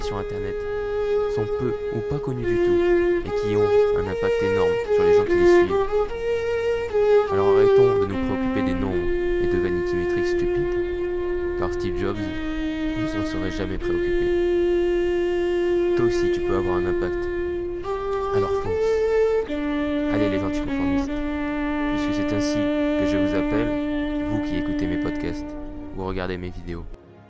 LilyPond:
\new Staff \with { instrumentName = "viola" } { \time 4/4 \tempo 4 = 74 gis'2. f'4 | gis'4 ais'4 gis'8 f'8 g'16 gis'16 ais'8~ | ais'8 gis'8 g'4 c'4 f'4~ | f'2. dis'4~ |
dis'4 f'2.~ | f'2 g'4 a'4 | d'4. cis'8 d'2~ | d'1 | }